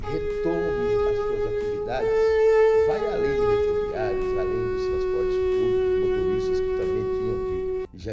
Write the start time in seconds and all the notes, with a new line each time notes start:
0.03 G#4
1.99 A4
2.96 G#4
3.94 F#4